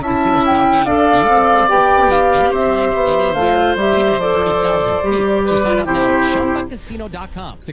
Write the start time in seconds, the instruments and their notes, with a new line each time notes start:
0.00 bassoon C#4, clarinet E4, oboe E5, flute A5
0.45 flute G5
0.84 bassoon D4, clarinet A4, oboe D5, flute F5
1.28 bassoon C4
1.68 bassoon B3, clarinet G4, flute G5
2.11 flute F5
2.50 bassoon C4, oboe C5, flute E5
2.93 bassoon B3
3.33 bassoon A3, clarinet F4, flute F5
3.75 bassoon G3, clarinet G4, flute E5
4.16 bassoon F3, clarinet A4, flute D5
5.02 bassoon G3, clarinet G4
5.44 oboe B4
5.65 clarinet F4
5.85 bassoon C3, clarinet E4, oboe G4, flute C5